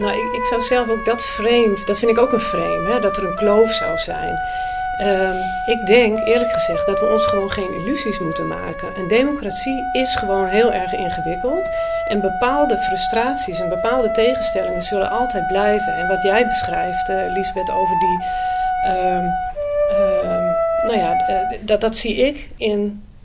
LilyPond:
\new Staff \with { instrumentName = "flute" } { \time 4/4 \tempo 4 = 89 b'4 cis''2 d''4~ | d''4 e''4 fis''2~ | fis''4 e''4 d''4 cis''4~ | cis''2 fis''2~ |
fis''4 e''4 fis''2 | e''2 fis''2~ | fis''2 a''4 fis''4~ | fis''4 d''4 e''4 fis''4 | }